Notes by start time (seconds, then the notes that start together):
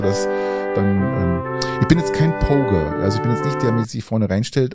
0.00 G3 B3 D4 G4
0.98 C3 C4 E4
1.44 F#4 A4
1.93 G3 D4 G4 B4
2.87 D3 F#4 A4
3.37 C4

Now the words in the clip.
dass dann, ähm, ich bin jetzt kein Poger, also ich bin jetzt nicht der, der sich vorne reinstellt